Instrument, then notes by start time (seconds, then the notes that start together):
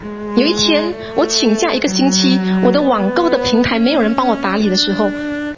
cello
0.02 G#3
0.91 A3
1.86 F#3
2.79 B3
3.68 C#4
4.63 D4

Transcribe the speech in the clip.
有一天我请假一个星期，我的网购的平台没有人帮我打理的时候，